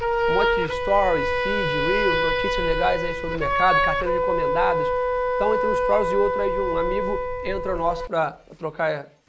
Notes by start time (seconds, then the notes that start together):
0.00 A#4
0.68 B4
3.40 C#5
4.04 B4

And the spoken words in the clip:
Um monte de stories, feed, reels, notícias legais aí sobre o mercado, carteiras recomendadas. Então, entre um stories e outro aí de um amigo, entra nosso para trocar